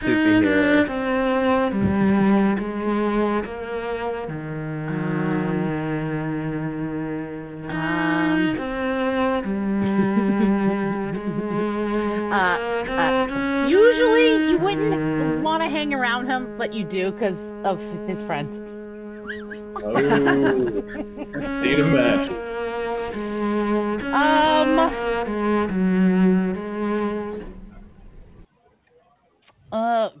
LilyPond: \new Staff \with { instrumentName = "cello" } { \time 4/4 \tempo 4 = 70 dis'8 d'8 c'4 g4 gis4 | ais4 dis2.~ | dis4 dis'4 c'4 g4~ | g4 gis4. ais8 c'8 cis'8 |
dis'4 dis4 gis2~ | gis1~ | gis4 cis'4 ais4 gis4 | cis'8 c'8 ais8 gis8 fis4 gis4 | }